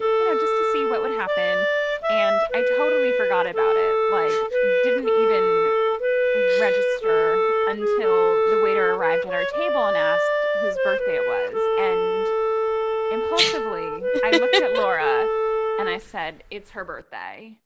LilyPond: \new Staff \with { instrumentName = "clarinet" } { \time 4/4 \tempo 4 = 120 a'2~ a'8 d''4. | e''4 b'2 a'4~ | a'4 b'4 a'2 | b'2 a'4. gis'8 |
a'2 b'8 cis''8 d''4~ | d''4. c''8 b'4 a'4~ | a'1 | b'2 a'2 | }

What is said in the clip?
you know, just to see what would happen. And I totally forgot about it. Like, didn't even register until the waiter arrived at our table and asked whose birthday it was. And impulsively, I looked at Laura and I said, It's her birthday.